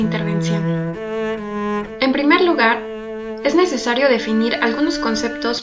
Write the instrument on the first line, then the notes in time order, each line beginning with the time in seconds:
cello
0.01 E3
0.94 A3
1.38 G#3
1.85 A3
4.17 D4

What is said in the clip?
intervención. En primer lugar, es necesario definir algunos conceptos